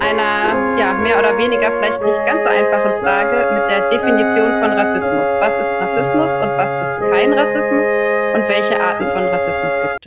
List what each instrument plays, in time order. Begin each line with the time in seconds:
0.00 tuba C#4, trombone F4, horn G#4, trumpet C#5
0.50 tuba C4
0.97 tuba A#3, horn A#4
1.50 horn C#5
1.98 tuba G#3, trombone G#4, trumpet D#5
2.48 horn C5
3.00 tuba C#4, horn C#5, trumpet F5
3.99 tuba C4, horn D#5, trumpet F#5
4.99 tuba C#4, horn C#5, trumpet F5
5.96 tuba C#3
6.99 tuba G#3, horn C5, trumpet D#5
9.00 tuba C#4, horn C#5, trumpet F5